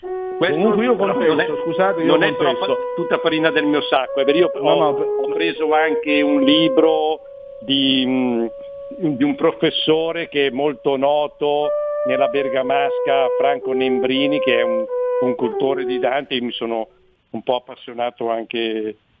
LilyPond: \new Staff \with { instrumentName = "horn" } { \time 4/4 \tempo 4 = 119 fis'2 b'8 ais'8 b'4~ | b'1 | cis''4 gis'2 ais'4 | c''2 cis''2~ |
cis''1~ | cis''2. d''4~ | d''8 c''8 b'2 g'4 | c''4. b'4 a'16 g'16 fis'4 | }